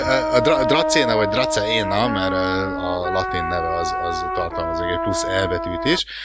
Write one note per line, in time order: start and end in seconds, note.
0.00 2.00 D#4
2.01 3.01 C#4
3.04 4.50 F#4
4.50 6.00 E4